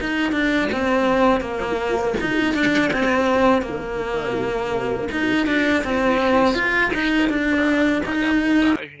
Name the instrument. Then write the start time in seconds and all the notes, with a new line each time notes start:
cello
0.00 D#4
0.32 D4
0.72 C4
1.40 A#3
2.20 D#4
2.54 D4
2.92 C4
3.62 A#3
5.11 D#4
5.46 D4
5.83 C4
6.54 F4
6.93 D#4
7.29 D4
8.05 D#4